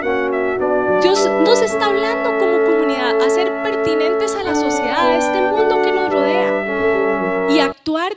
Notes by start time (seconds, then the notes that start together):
0.00 A#3 C#4 F#4 F#5
0.32 E5
0.58 B3 D4 D5
0.87 F#3
1.12 G3 B4 E5
1.67 A3 C#4 A4
4.44 D4 F#5
4.71 C#4
4.97 B3 B4 G5
5.53 A3 F#4 F#5
6.07 G3 B4 E5
6.65 C#4 A4
6.79 A3
6.93 G3
7.19 F#3 A#4